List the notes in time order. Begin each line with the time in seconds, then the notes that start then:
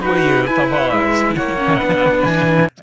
0.00 D#4 F#4 B4 F#5
0.45 E4 G#5
0.71 F#5
0.89 G#3 E5
1.35 A#3 C#5 F#5
1.57 C#4
1.77 B3 D4 B4
2.24 E3 G#5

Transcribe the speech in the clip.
manhã eu tava lá, assim, pra nada. Os